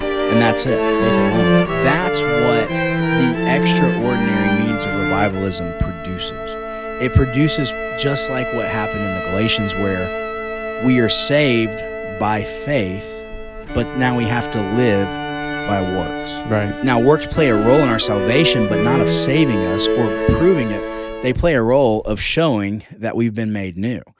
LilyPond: <<
  \new Staff \with { instrumentName = "violin" } { \time 4/4 \tempo 4 = 90 d''4 cis''4 d''8 e''8 f''4 | g''4 a''4 g''4 f''4 | e''1~ | e''1~ |
e''1~ | e''8 fis''2.~ fis''8~ | fis''2 e''4 d''4~ | d''4 cis''2. | }
  \new Staff \with { instrumentName = "violin" } { \time 4/4 g'4 a'4. cis''8 d''4 | c''8 ais'8 a'4 ais'4 a'4~ | a'1~ | a'1~ |
a'1~ | a'1~ | a'1 | gis'4 a'2. | }
  \new Staff \with { instrumentName = "viola" } { \time 4/4 d'4 e'4 f'8 g'8 a'4 | e'2 d'2 | cis'1~ | cis'1~ |
cis'1~ | cis'8 d'2.~ d'8~ | d'2 e'4 fis'4 | e'1 | }
  \new Staff \with { instrumentName = "cello" } { \time 4/4 ais4 a8 g8 f8 e8 d4 | e4 f4 g4 d4 | a1~ | a1~ |
a1~ | a8 d2.~ d8~ | d4 d'4 cis'4 b4 | e4 a2. | }
>>